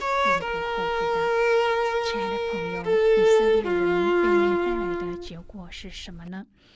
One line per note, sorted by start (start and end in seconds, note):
0.00 0.40 C#5
0.40 2.83 A#4
2.83 3.64 A4
3.64 5.26 F4